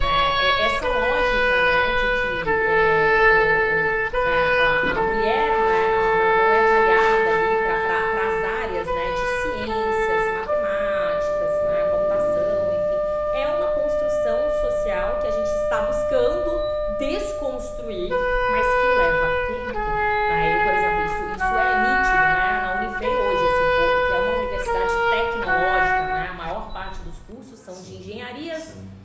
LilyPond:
\new Staff \with { instrumentName = "oboe" } { \time 4/4 \tempo 4 = 73 cis''4 b'2 a'4~ | a'4 b'4 a'2~ | a'2~ a'8. b'4 a'16~ | a'8. d''2.~ d''16~ |
d''1~ | d''2 b'2 | gis'2 fis'2 | b'2 ais'4 fis'4 | }